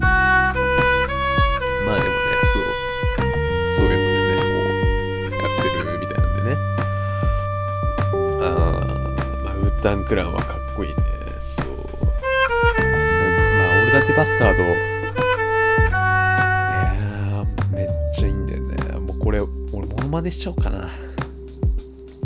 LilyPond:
\new Staff \with { instrumentName = "oboe" } { \time 4/4 \tempo 4 = 113 fis'4 b'4 cis''4 b'4~ | b'2 ais'2~ | ais'2 c''4 d''4~ | d''1~ |
d''1~ | d''2. c''8 ais'8 | a'1~ | a'8 b'8 a'4 fis'2 | }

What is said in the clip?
まあでもね、そう。そういうのでね、こう、やってるみたいなんでね。あまあ、ウータンクランはかっこいいね。そう。まあ、オールダティバスタード、真似しちゃおうかな。